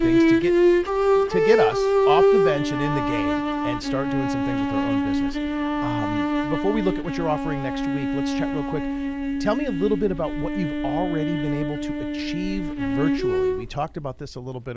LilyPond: \new Staff \with { instrumentName = "viola" } { \time 4/4 \tempo 4 = 141 e'4 f'4 g'4 a'4 | g'2 d'2~ | d'4 cis'2.~ | cis'8 d'2.~ d'8~ |
d'8 cis'2.~ cis'8~ | cis'1 | d'1~ | d'2 cis'4 fis'4 | }